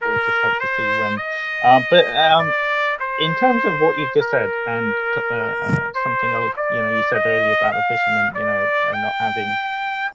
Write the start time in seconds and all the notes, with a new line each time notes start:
0.01 A#4
0.60 C5
1.17 D#5
2.38 D5
2.99 C5
4.20 A#4
5.94 C5
6.56 D5
7.13 D#5
7.72 F5
8.34 D5
8.92 G5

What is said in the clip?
we'll just have to see when uh, but um, in terms of what you just said and uh, uh, something else, you know, you said earlier about the fishermen, you know, uh, not having